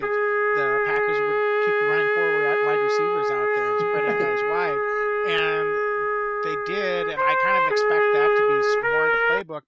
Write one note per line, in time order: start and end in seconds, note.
0.01 7.16 G#4
7.16 7.70 C5
7.70 8.83 G#4
8.83 9.40 A#4